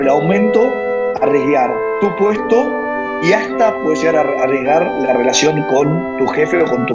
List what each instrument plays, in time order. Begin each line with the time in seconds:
0.00 tuba G#3, trombone B3, horn B4, trumpet E5
1.17 tuba A3, trombone E4, horn A4, trumpet C5
2.33 tuba B3, trombone D4, trumpet D5
2.93 horn G4
3.47 tuba C4, trombone C4, trumpet E5
4.63 tuba B3, trombone D4, trumpet G5
5.79 tuba C4, trombone E4, trumpet E5
6.35 trombone F#4, horn A4